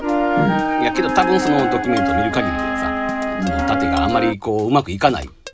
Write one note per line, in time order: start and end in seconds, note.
0.00 0.46 D4
0.00 0.47 F4
0.00 0.91 A#4
0.07 0.47 F5
0.47 0.92 D#4
0.47 1.85 D#4
0.47 0.93 G5
0.92 1.82 C4
0.92 4.34 G#4
0.92 1.39 G#5
1.39 1.84 F#5
1.82 2.28 C#4
1.82 2.30 C#4
1.82 2.30 F5
2.29 3.42 G#3
2.29 3.43 C4
2.29 3.42 D#5
3.42 4.10 C#4
3.42 4.11 C#4
3.42 4.33 F5
4.10 4.32 C4
4.10 4.34 D#4